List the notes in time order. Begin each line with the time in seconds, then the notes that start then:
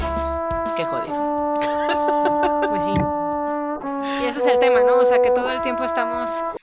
0.00 E4
1.07 D4
3.81 C#4
4.35 B3
5.45 E4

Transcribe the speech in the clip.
Qué jodido. Pues sí. Y ese es el tema, ¿no? O sea, que todo el tiempo estamos